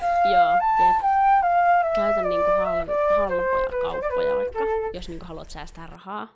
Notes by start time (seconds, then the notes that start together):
0.00 F5
0.59 A5
1.02 G5
1.42 F5
1.83 E5
2.23 D5
2.64 E5
2.86 D5
3.28 C5
3.70 B4
3.92 C5
4.01 D5
4.09 B4
4.54 A4